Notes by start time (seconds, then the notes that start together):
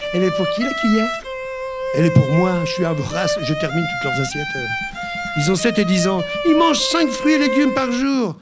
0.00 D5
0.59 E5
1.23 C5
3.09 D5
3.38 D#5
3.69 F5
4.30 G5
4.94 F5
5.56 D#5
6.18 D5
6.78 C5